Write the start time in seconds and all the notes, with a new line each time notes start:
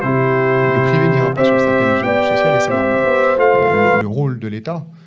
0.00 C3 E4 G4 C5
1.36 C4 G4 C5 E5
2.02 B3 D5 G5
2.67 C4 C5 E5
3.05 B3
3.36 A3 F4 F5
3.70 B4